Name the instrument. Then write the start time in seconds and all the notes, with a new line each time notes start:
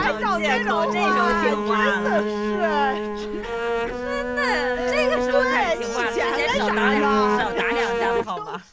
cello
0.00 G#3
3.43 A#3
3.90 B3
5.62 A#3
6.53 G#3
7.41 A#3